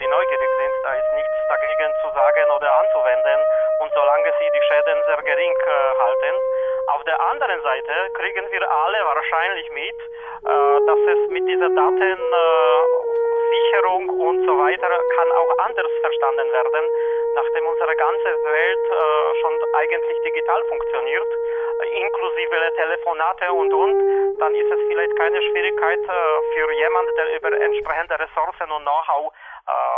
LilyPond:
\new Staff \with { instrumentName = "horn" } { \time 4/4 \tempo 4 = 69 c''4 dis''4. d''8 dis''4~ | dis''8 d''4. c''2 | ais'1 | gis'4 fis'4 b'4 ais'4 |
fis'4 b'4 ais'2~ | ais'1~ | ais'2. g'4 | gis'2 ais'4. gis'8 | }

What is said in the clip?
die neugierig sind. Da ist nichts dagegen zu sagen oder anzuwenden und solange sie die Schäden sehr gering äh, halten. Auf der anderen Seite kriegen wir alle wahrscheinlich mit, äh, dass es mit dieser Datensicherung und so weiter kann auch anders verstanden werden, nachdem unsere ganze Welt äh, schon eigentlich digital funktioniert, inklusive Telefonate und und dann ist es vielleicht keine Schwierigkeit äh, für jemanden, der über entsprechende Ressourcen und Know-how